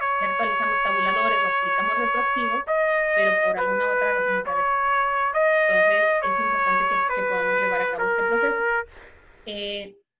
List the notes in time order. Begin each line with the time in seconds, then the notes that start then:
0.00 C#5
2.67 D#5
3.57 B4
4.45 C#5
5.33 D#5
6.21 C#5
7.09 B4
7.98 A#4